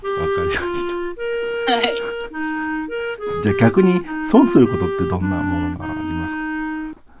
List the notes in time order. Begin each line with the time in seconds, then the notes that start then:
0.02 G4
0.58 F4
1.16 A#4
2.31 D#4
2.88 A#4
3.17 G#4
3.45 G4
3.74 F4
4.03 D#4
4.32 F4
4.61 G4
5.18 D4
5.78 D#4